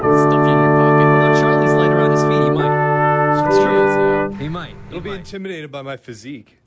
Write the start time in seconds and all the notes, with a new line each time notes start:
0.00 D3 A3 F#4 D5
2.57 D4 A4
3.45 G3 G4 B4